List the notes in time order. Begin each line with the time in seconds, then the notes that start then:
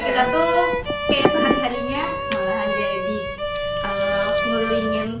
0.00 B4
0.85 D5
1.71 C#5
3.38 D5